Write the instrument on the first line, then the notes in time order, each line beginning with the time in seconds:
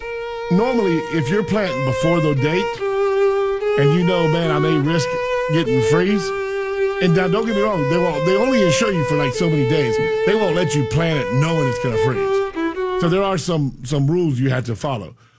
violin
0.00 A#4
1.64 C5
2.36 A#4
2.78 G4
3.60 G#4
4.00 A#4
4.43 F#4
4.84 B4
5.64 A4
6.06 G4
7.49 C5
7.72 B4
8.12 C5
8.92 B4
9.33 A4
11.10 B4
11.91 A4
12.12 G4
12.55 E4
12.75 F#4